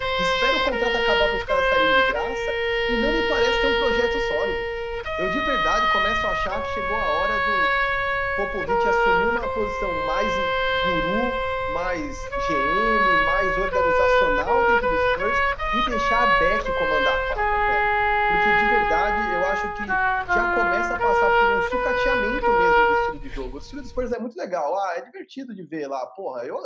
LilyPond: \new Staff \with { instrumentName = "oboe" } { \time 4/4 \tempo 4 = 83 c''4 ais'4 c''4 ais'4~ | ais'2. dis''4~ | dis''4 cis''2. | ais'4 c''2.~ |
c''4 cis''2 b'4 | ais'8 b'8 cis''8 dis''8 cis''4 c''4 | gis'2.~ gis'8 fis'8 | f'4 ais'4 b'4 ais'4 | }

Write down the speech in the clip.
espera o contrato acabar para os caras saírem de graça e não me parece ter um projeto sólido. Eu de verdade começo a achar que chegou a hora do Popovich assumir uma posição mais guru, mais GM, mais organizacional dentro do Spurs e deixar a Beck comandar a quadra, velho. Porque de verdade eu acho que já começa a passar por um sucateamento mesmo do estilo de jogo. O estilo de Spurs é muito legal, ah, é divertido de ver lá, porra, eu